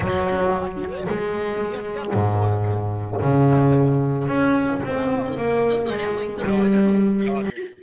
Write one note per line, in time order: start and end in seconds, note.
0.00 1.07 F#3
1.09 2.13 G#3
2.13 3.20 G#2
3.21 4.27 C#3
4.27 4.81 C#4
4.85 5.37 C4
5.37 5.89 A#3
5.89 6.42 G#3
6.44 7.50 G3